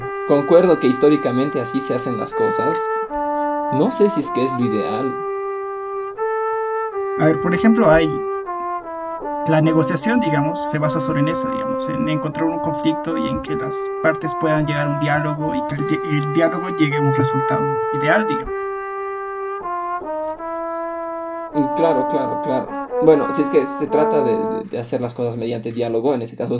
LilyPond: \new Staff \with { instrumentName = "trombone" } { \time 4/4 \tempo 4 = 78 g'2. a'4 | d'4 e'8 f'8 g'2 | a'4 g'2 f'8 e'8 | d'8 c'8 d'4 c'2 |
d'4 c'8 g'4 f'8 e'4 | d'8 g'4. a'2 | g'4. f'8 dis'8 e'4. | d'4. cis'16 b16 cis'4 a4 | }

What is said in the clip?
concuerdo que históricamente así se hacen las cosas, no sé si es que es lo ideal. A ver, por ejemplo, hay la negociación, digamos, se basa solo en eso, digamos, en encontrar un conflicto y en que las partes puedan llegar a un diálogo y que el, diálogo llegue a un resultado ideal, digamos. Mm, claro, claro, claro. Bueno, si es que se trata de, hacer las cosas mediante diálogo, en ese caso